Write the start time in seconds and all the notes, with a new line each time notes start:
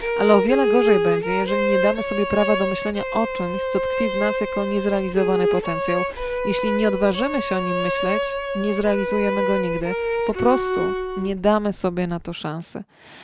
0.00 A#4
0.48 G#4
1.22 A#4
1.46 C5
1.94 C#5
2.94 C5
5.14 G#4
5.63 C#5
6.15 B4
7.13 C#5
8.83 B4
9.83 A#4
10.34 F#4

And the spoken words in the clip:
Ale o wiele gorzej będzie, jeżeli nie damy sobie prawa do myślenia o czymś, co tkwi w nas jako niezrealizowany potencjał. Jeśli nie odważymy się o nim myśleć, nie zrealizujemy go nigdy. Po prostu nie damy sobie na to szansy.